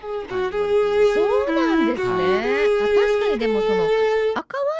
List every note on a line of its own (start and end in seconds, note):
0.00 0.24 G#4
0.29 0.51 F#4
0.51 1.47 G#4
1.47 1.95 E4
1.97 2.42 F#4
2.42 3.39 G#4
3.39 4.36 A4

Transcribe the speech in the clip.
はい、言われております。そうなんですね。あ確かにでもその赤ワ